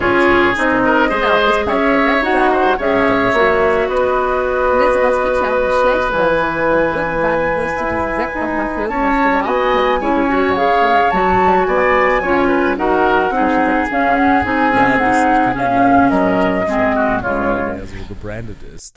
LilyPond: <<
  \new Staff \with { instrumentName = "flute" } { \time 4/4 \tempo 4 = 108 cis''4 dis''2 e''4 | fis''4 e''2 dis''4~ | dis''2. gis''4~ | gis''1 |
a''4 gis''2 f''4 | a''4 gis''2 fis''4~ | fis''4 f''8 fis''8 gis''4 fis''4 | f''4 dis''2 cis''4 | }
  \new Staff \with { instrumentName = "oboe" } { \time 4/4 gis'4. ais'8 c''4 cis''4~ | cis''8 c''8 cis''2 b'4~ | b'1~ | b'1 |
cis''4 dis''4 cis''2~ | cis''4 d''4 cis''8 b'8 ais'4 | gis'1~ | gis'4 ais'4 gis'8 fis'8 f'4 | }
  \new Staff \with { instrumentName = "clarinet" } { \time 4/4 f'4 dis'4 gis'2 | fis'4 gis'4 fis'2~ | fis'2. e'4~ | e'1~ |
e'4 fis'4 e'8 fis'8 gis'4 | fis'2 f'4 fis'4 | dis'4 cis'4 dis'8 cis'8 dis'4 | cis'2 c'4 gis4 | }
  \new Staff \with { instrumentName = "bassoon" } { \time 4/4 cis'4 c'4 gis4 cis'4 | dis'4 cis'4 ais4 b4~ | b2. e4~ | e2 e'4 dis'4 |
cis'4 b4 cis'4 cis4 | fis4 b4 cis'4 dis'4 | c'4 cis'4 c'2 | cis'4 fis4 gis4 cis4 | }
>>